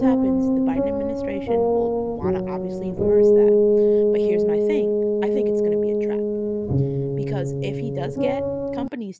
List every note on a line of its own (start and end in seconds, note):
0.00 0.74 C4
0.74 1.47 C#4
1.47 2.21 A#3
2.22 2.96 F#3
2.99 6.69 G#3
6.70 8.15 C#3
8.15 8.88 C#4